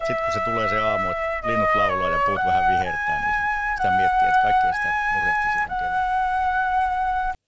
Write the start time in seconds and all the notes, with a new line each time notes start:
0.00 E5
1.42 D#5
1.89 C#5
2.36 F#5
2.84 G#5
3.77 F#5
4.71 G#5
5.68 F#5